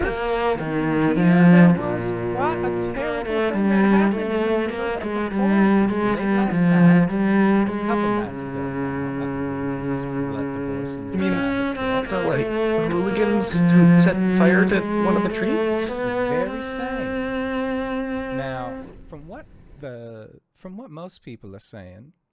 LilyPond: \new Staff \with { instrumentName = "cello" } { \time 4/4 \tempo 4 = 102 ais4 dis4 f4 ais,4~ | ais,4 ais8 a8 g4 a4 | ais8 gis8 g4 gis8 g8 f4 | g4 gis4 cis2~ |
cis2. cis'4 | c'8 ais8 a4 ais4 f4 | fis4 gis4 a4 b4 | c'1 | }